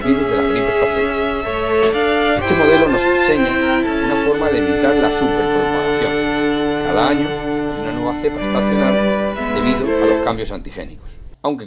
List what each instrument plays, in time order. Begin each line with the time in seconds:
0.00 viola C#4, cello C#4, violin G#4 E5
1.43 cello A3, viola A4, violin C#5
1.93 cello D4, violin D5 F5
2.37 cello E4, viola G4, violin C5 G5
2.87 cello F4, viola F4, violin A5
3.35 cello C4, viola E4, violin G5
3.60 violin A#4
3.82 cello C#4, violin A4 A5
4.30 viola D4, cello D4, violin F#5
5.30 cello D3
8.37 cello G3, violin B4 D5
9.35 cello G#3, viola B3, violin E5
9.82 cello A3, viola E4, violin A4 C5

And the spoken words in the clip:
virus de la gripe estacional. Este modelo nos enseña una forma de evitar la superpropagación. Cada año hay una nueva cepa estacional debido a los cambios antigénicos, aunque